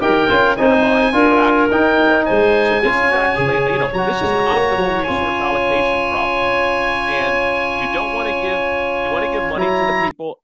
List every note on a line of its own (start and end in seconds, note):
0.00 0.29 D#4
0.00 0.28 G4
0.00 0.58 A#4
0.00 0.56 G5
0.28 0.57 C#4
0.28 0.56 F4
0.56 1.13 C4
0.56 1.12 D#4
0.56 1.13 C5
0.56 1.68 G#5
1.12 1.69 D4
1.12 1.68 F4
1.12 2.25 A#4
1.71 2.27 D#4
1.71 2.84 D#4
1.71 2.25 G5
2.25 2.84 G#3
2.25 2.81 C5
2.25 3.93 G#5
2.84 3.37 C#4
2.84 3.11 F4
2.84 10.11 C#5
3.11 3.35 F#4
3.35 3.93 C#3
3.35 3.91 G#4
3.93 4.21 F#3
3.93 5.06 F#4
3.93 5.03 A#5
4.21 4.50 G#3
4.51 4.76 A#3
4.76 5.04 F#3
5.03 9.55 C#4
5.03 9.54 F4
5.03 9.52 G#5
9.55 10.11 F#3
9.55 10.11 E4
9.55 10.11 A#5